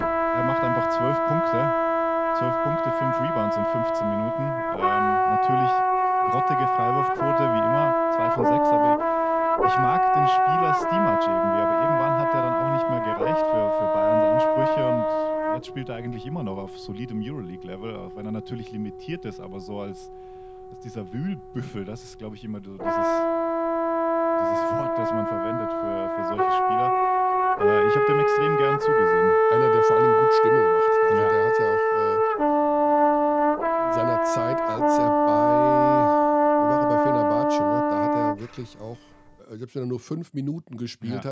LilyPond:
\new Staff \with { instrumentName = "trombone" } { \time 4/4 \tempo 4 = 50 e'1 | fis'2 e'4 d'8 e'8 | fis'4 e'2 dis'4~ | dis'4 fis'2.~ |
fis'2. e'4~ | e'2 fis'4 gis'4 | a'2. d'4 | e'4 d'2. | }